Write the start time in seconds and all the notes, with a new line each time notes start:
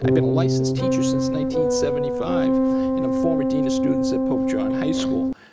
0.02 C3
0.78 C4
1.52 B3
2.27 C4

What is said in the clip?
I've been a licensed teacher since 1975, and I'm former Dean of Students at Pope John High School.